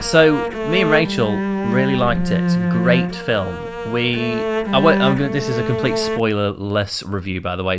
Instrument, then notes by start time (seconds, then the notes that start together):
cello
0.00 A#3
0.53 A3
1.03 G3
2.09 F3
3.10 A#3
4.15 A3
4.65 G3
5.18 A3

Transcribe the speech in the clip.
So me and Rachel really liked it. It's a great film. We. I won't, I'm gonna. This is a complete spoilerless review, by the way.